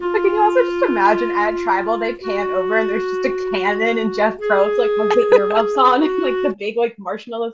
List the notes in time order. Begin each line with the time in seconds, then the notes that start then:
0.00 F4
2.20 F#4
4.38 G#4
5.97 F#4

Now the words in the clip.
But can you also just imagine at Tribal they pan over and there's just a cannon and Jeff Probst like has the earmuffs on and like the big like marshmallow